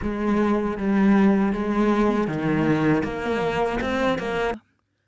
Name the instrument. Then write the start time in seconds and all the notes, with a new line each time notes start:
cello
0.01 G#3
0.77 G3
1.52 G#3
2.27 D#3
3.03 A#3
3.80 C4
4.18 A#3